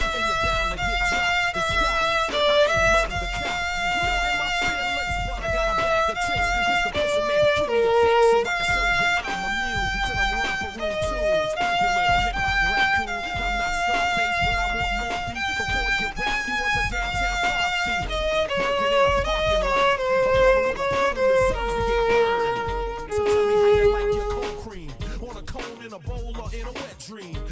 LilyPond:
\new Staff \with { instrumentName = "violin" } { \time 4/4 \tempo 4 = 78 e''4 f''4 e''4 d''8 e''8 | f''2. e''4 | f''4 d''4 ais'4 f''4 | g''2 dis''4 f''4 |
g''4 f''2. | g''4 gis''4 f''4. dis''8 | cis''4 dis''8 cis''8 c''4 cis''8 c''8 | ais'2 gis'2 | }